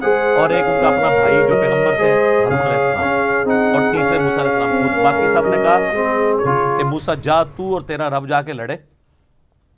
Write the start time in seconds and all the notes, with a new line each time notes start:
0.00 G#3 G#4 C5 F#5
0.49 C#4 C#5 F5
0.78 C4
0.97 A#3 A#4
1.25 G#3
1.49 F#3 D#5
1.97 G#3 G#4 C5
2.48 C#3 C#5 F5
2.98 C#4 G#4
3.44 C4 D#4 F#5
3.96 C#4 F5
4.18 F#5
4.44 F5
4.70 C4
4.92 A#3 A#4
5.16 G#3
5.43 F#3 D#5
5.91 G#3 C4 G#4
6.37 C#5
6.44 C#3 F4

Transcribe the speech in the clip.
اور ایک ان کا اپنا بھائی جو پیغمبر تھے، ہارون علیہ السلام۔ اور تیسرے موسیٰ علیہ السلام خود۔ باقی سب نے کہا کہ موسیٰ جا تو اور تیرا رب جا کے لڑے۔